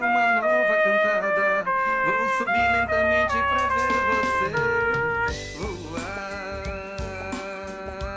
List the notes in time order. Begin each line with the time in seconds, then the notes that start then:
0.00 F5
0.41 D#5
1.21 D5
1.66 C5
2.46 F5
2.87 D#5
3.29 C#5
3.69 C5
4.53 A#4